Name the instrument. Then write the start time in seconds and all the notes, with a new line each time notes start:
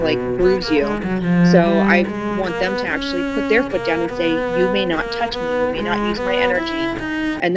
cello
0.00 B2
0.41 B3
0.61 A#3
0.81 G#3
1.03 F#3
1.22 F3
1.63 G3
2.07 G#3
2.44 A#3
2.65 B3
2.89 C#4
3.71 A#3
4.09 B3
4.95 A#3
5.32 B3
5.79 G#3
6.16 B3
6.55 E4
6.99 D#4